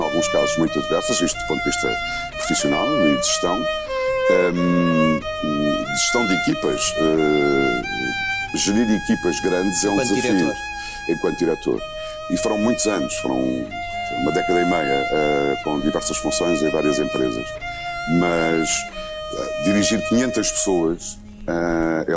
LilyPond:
\new Staff \with { instrumentName = "violin" } { \time 4/4 \tempo 4 = 92 d''4 dis''4 f''4. dis''16 f''16 | d''4 dis''4 c''4 cis''4 | dis''4 f''4 dis''4 f''4 | g''4 gis''2.~ |
gis''2 dis''2~ | dis''4 f''2. | dis''2. f''4~ | f''4 dis''2. | }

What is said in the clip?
alguns casos, muito adversas, isto do ponto de vista profissional e de gestão, um, de gestão de equipas. Uh, gerir equipas grandes enquanto é um desafio. Diretor. Enquanto diretor. E foram muitos anos, foram uma década e meia, uh, com diversas funções em várias empresas. Mas uh, dirigir 500 pessoas é